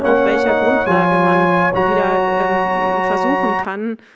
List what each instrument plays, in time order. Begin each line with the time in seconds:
0.00 tuba A#3, trombone C#4, horn C#5, trumpet F#5
0.46 trombone D#4
0.86 tuba F3, trombone F4, trumpet G#5
1.74 tuba F#3, trombone F#4, trumpet A#5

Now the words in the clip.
auf welcher Grundlage man wieder ähm, versuchen kann,